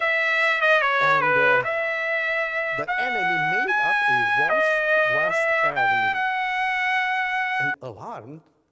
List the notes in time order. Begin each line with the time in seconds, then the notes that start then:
0.00 E5
0.61 D#5
0.81 C#5
1.21 B4
1.64 E5
2.87 F#5
3.67 G#5
4.49 D#5
5.30 E5
5.75 G5
6.14 F#5